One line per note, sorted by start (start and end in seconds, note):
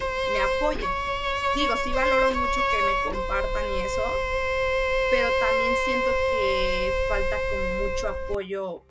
0.00 0.74 C5
0.81 1.94 C#5
1.94 2.33 C5
2.33 3.11 C#5
3.13 8.34 C5